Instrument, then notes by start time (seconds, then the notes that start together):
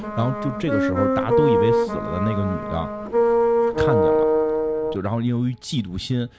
bassoon
0.00 G#3
0.66 C#4
0.93 C4
1.28 A#3
1.86 G#3
3.11 A#3
3.73 D#3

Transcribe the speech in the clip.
然后就这个时候，大家都以为死了的那个女的。看见了，就然后由于嫉妒心，